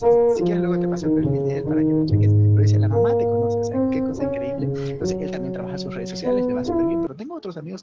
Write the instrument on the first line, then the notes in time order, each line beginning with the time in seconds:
tuba
0.02 A#3
0.40 F3
1.01 D#3
1.23 C#3
1.65 D#3
2.09 G#2
2.92 A#3
3.73 C4
4.18 C#4
4.58 C#3
5.01 F#3
6.24 B3
6.67 E4